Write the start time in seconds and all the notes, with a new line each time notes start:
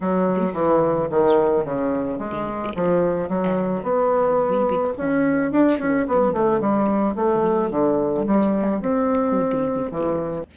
0.01 F#3
0.53 E3
1.10 D#3
1.64 C#3
2.18 G#3
2.75 F3
3.28 F#3
3.83 B3
4.97 C#4
5.51 D4
5.78 C#4
6.07 B3
6.32 A3
6.60 G3
7.15 A3
7.70 D3
8.26 G3
8.81 C4
9.91 E3